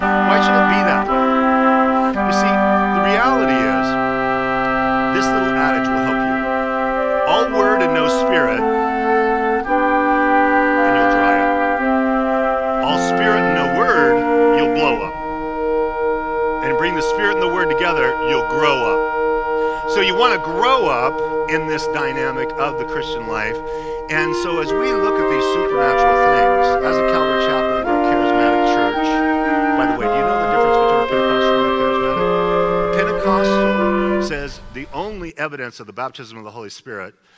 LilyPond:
<<
  \new Staff \with { instrumentName = "flute" } { \time 4/4 \tempo 4 = 56 g'2 d''4 e''4~ | e''2~ e''8 d''8 e''4 | fis''4 g''4 f''4 e''4 | f''2 g''2~ |
g''1~ | g''1 | f''4 dis''4 f''4 g''4 | f''4 dis''8 d''2~ d''8 | }
  \new Staff \with { instrumentName = "oboe" } { \time 4/4 d'4 e'4 g'2~ | g'1 | a'4 g'2. | a'4 ais'2.~ |
ais'1~ | ais'2.~ ais'8 c''8 | d''4 c''4 ais'2 | c''2. b'4 | }
  \new Staff \with { instrumentName = "clarinet" } { \time 4/4 b4 c'4 b4 c'4~ | c'1~ | c'4 d'2 c'4~ | c'4 d'4 dis'2~ |
dis'1~ | dis'2~ dis'8 f'8 g'4~ | g'2 f'4 dis'8 d'8 | gis'4 g'4 gis'4 g'8 f'8 | }
  \new Staff \with { instrumentName = "bassoon" } { \time 4/4 g4 c'4 g4 c4~ | c2 c'4 b4 | a4 b2 c'4 | f4 ais4 dis2~ |
dis1~ | dis2. dis'4 | b4 c'4 d'4 dis'4 | gis8 ais8 c'4 f4 g4 | }
>>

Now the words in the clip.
Why should it be that way? You see, the reality is, this little adage will help you. All word and no spirit, and you'll dry up. All spirit and no word, you'll blow up. And bring the spirit and the word together, you'll grow up. So you want to grow up in this dynamic of the Christian life. And so as we look at these supernatural things, as a Calvary Chapel, we're a charismatic church. By the way, do you know the difference between a Pentecostal and a charismatic? A Pentecostal says the only evidence of the baptism of the Holy Spirit